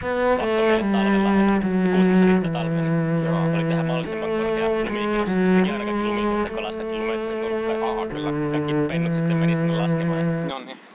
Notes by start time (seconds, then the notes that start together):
0.01 B3
0.40 A3
0.80 G3
1.62 F#3
2.41 E3
4.05 A3
4.89 G#3
5.26 F#3
5.66 G#3
6.48 A3
8.11 D3
8.90 E3